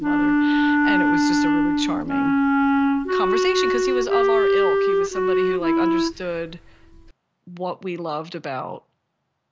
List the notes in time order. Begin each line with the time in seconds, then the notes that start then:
0.00 D4
2.05 C#4
3.05 F#4
4.07 G4
5.10 F#4
5.59 E4